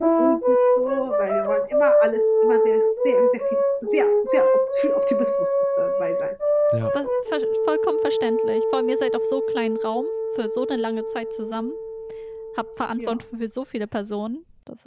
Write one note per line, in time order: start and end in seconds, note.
0.00 0.41 E4
0.41 0.84 B4
0.85 1.06 C#5
1.09 1.29 D5
1.29 1.45 E5
1.45 1.67 C#5
1.70 2.12 D5
2.12 2.97 A4
2.97 3.38 B4
3.38 3.80 C#5
3.83 4.25 G#4
4.25 4.67 C5
4.67 6.37 C#5
6.39 6.81 D5
6.81 7.02 C#5
7.04 7.25 B4
7.25 13.63 A4